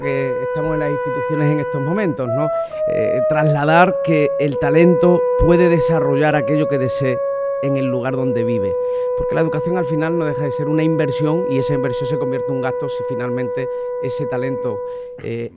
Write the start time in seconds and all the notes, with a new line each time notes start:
0.00 B4
2.24 E5
2.70 D#5
3.61 C#5
4.50 B4
6.25 C#5
8.06 B4